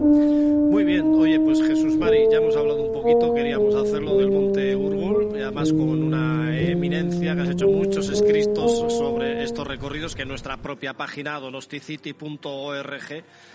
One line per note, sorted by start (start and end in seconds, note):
0.00 0.98 D4
0.98 1.99 D#4
2.02 3.02 A3
3.02 3.52 A#3
3.52 4.03 G#3
4.08 5.07 G3
5.07 5.56 G#3
5.56 6.57 D#3
6.60 7.59 F3
7.59 8.10 G3
8.12 8.60 G#3
8.60 9.61 A#3